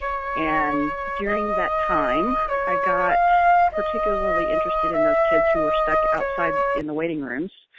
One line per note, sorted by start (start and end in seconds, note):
0.00 1.24 C#5
1.25 2.48 D#5
2.48 3.08 C#5
3.08 3.70 F5
3.72 4.93 D#5
4.93 5.54 E5
5.54 6.16 D#5
6.19 6.80 C#5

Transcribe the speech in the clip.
And during that time, I got particularly interested in those kids who were stuck outside in the waiting rooms